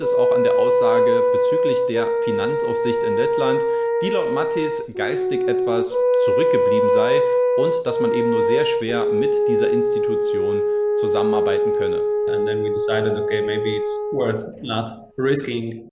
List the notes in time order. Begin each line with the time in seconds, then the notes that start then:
0.00 B4
1.94 A#4
4.94 F#4
5.90 B4
7.85 A#4
8.87 G#4